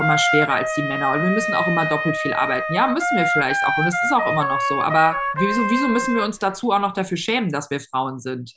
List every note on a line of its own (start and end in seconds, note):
0.00 0.48 F5
0.48 2.98 D#5
2.99 3.46 F5
3.48 3.92 G5
3.92 4.15 F5
4.17 4.40 D#5
4.40 4.87 C#5
4.89 5.11 D#5
5.11 5.35 C#5
5.36 6.31 C5